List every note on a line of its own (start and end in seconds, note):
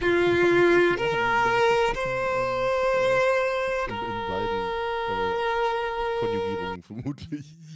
0.01 0.97 F4
0.97 1.94 A#4
1.94 3.88 C5
3.89 6.76 A#4